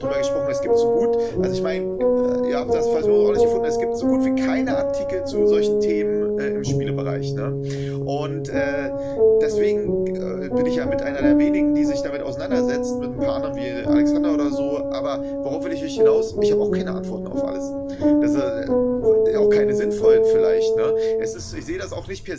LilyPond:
\new Staff \with { instrumentName = "tuba" } { \time 4/4 \tempo 4 = 90 cis'4 ais4 fis4 b4 | ais8 gis8 ais4 c'4 cis'4 | gis2 cis2~ | cis8. cis'4 a8 gis8 fis4 b16~ |
b16 cis'8 d'4 cis'4 b4 cis'16~ | cis'8. d'4 cis'2~ cis'16 | a8 gis8 fis4 cis'4 d'8 cis'8 | b8 a8 gis4 a2 | }